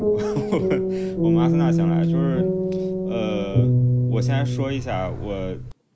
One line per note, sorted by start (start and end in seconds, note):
0.00 0.58 G#3
0.58 1.17 F#3
1.17 2.34 E3
2.34 3.52 F#3
3.54 4.72 B2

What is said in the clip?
我 们我们阿森纳先来，就是，呃，我先说一下我，